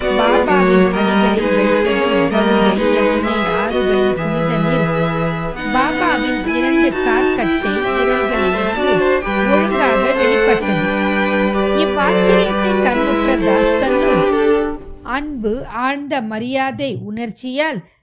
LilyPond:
<<
  \new Staff \with { instrumentName = "violin" } { \time 4/4 \tempo 4 = 130 d''4 cis''4 dis''4 b'4 | cis''4 dis''4 b'4 e''4 | dis''4 e''2. | fis''2 gis''4 a''4 |
g''2 a''2 | g''4 e''4 fis''4 g''4~ | g''4 d''2. | e''4 c''4 b'4 a'4 | }
  \new Staff \with { instrumentName = "violin" } { \time 4/4 fis'8 f'8 fis'4 ais'4 gis'4~ | gis'4 ais'4 gis'4 b'4~ | b'1~ | b'1~ |
b'4 e''2 d''8 c''8 | b'4 c''2 b'4~ | b'2 c''4 b'4~ | b'4 a'4 g'2 | }
  \new Staff \with { instrumentName = "viola" } { \time 4/4 b8 gis8 ais2 dis'4 | cis'4 ais4 dis'4 gis'4 | fis'4 gis'2. | dis'2 e'4 fis'4 |
e'8 g'4. fis'8 c''8 fis'4 | g'2 a'4 d'4~ | d'4 g'4 a'4 g'8 fis'8 | e'2 d'2 | }
  \new Staff \with { instrumentName = "cello" } { \time 4/4 b4 fis4 g4 gis4 | ais4 g4 gis4. ais8 | b4 e2. | b2 e'4 dis'4 |
e'8 d'8 c'8 b8 c'8 a8 d'4 | g4 c'4 a4 g4~ | g2 fis4 g4 | gis4 a4 b8 c'8 d'4 | }
>>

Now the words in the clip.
பாபாவின் அடிகளில் வைத்ததும் கங்கை யமுனை ஆறுகளின் புனித நீர் பாபாவின் இரண்டு கார்க்கட்டை விரல்களிலிருந்து ஒழுங்காக வெளிப்பட்டது. இவ்வாச்சரியத்தை கண்ணுற்ற தாஸ்கன்னு அன்பு ஆழ்ந்த மரியாதை உணர்ச்சியால்